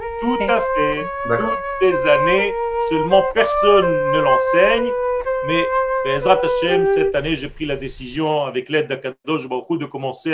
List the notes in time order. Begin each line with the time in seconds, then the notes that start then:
0.00 A#4
0.47 C5
0.96 C#5
1.91 C5
2.37 A#4
3.09 C5
3.36 D5
3.81 C5
4.75 B4
5.25 C5
6.20 B4
6.67 G4